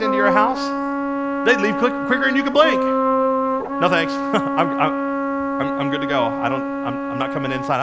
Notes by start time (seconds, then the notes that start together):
0.00 C4
0.51 C#4
2.61 C4
3.65 C#4